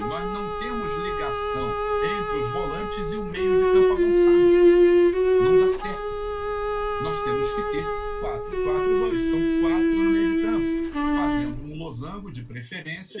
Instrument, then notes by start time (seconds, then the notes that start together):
viola
0.00 G#4
3.36 F#4
3.96 F4
5.13 F#4
5.80 G#4
8.52 F#4
9.10 E4
10.93 D4